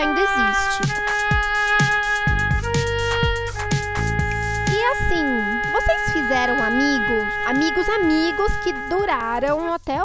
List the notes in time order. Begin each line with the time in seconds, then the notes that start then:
0.00 G4
0.87 G#4
2.62 A#4
3.54 G#4